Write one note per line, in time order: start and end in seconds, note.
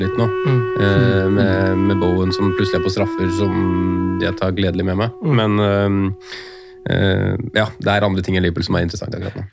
0.00 1.45 F#4
1.45 2.19 E4
2.22 2.95 F#4
2.95 4.40 E4
4.40 8.06 F#4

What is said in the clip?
litt nå. Eh, med, med Bowen som plutselig er på straffer, som jeg tar gledelig med meg. Men eh, eh, ja, det er andre ting enn Liverpool som er interessant akkurat nå.